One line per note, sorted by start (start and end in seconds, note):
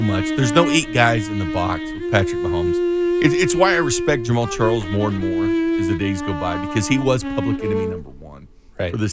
0.00 0.39 D#4
0.39 0.79 D4
0.81 1.99 D#4
1.99 4.39 F4
4.42 4.59 G4
4.59 4.79 F4
4.82 4.99 D#4
4.99 5.09 D4
5.11 5.19 D#4
5.19 5.99 E4
5.99 7.19 D4
7.20 7.59 C#4
7.59 7.99 A3